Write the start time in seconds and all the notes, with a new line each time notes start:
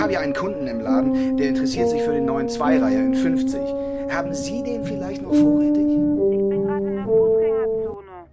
0.00 C#4
0.85 C4
1.76 A#3
2.64 C4
3.50 C#4
5.28 D4
6.16 G3
7.05 A3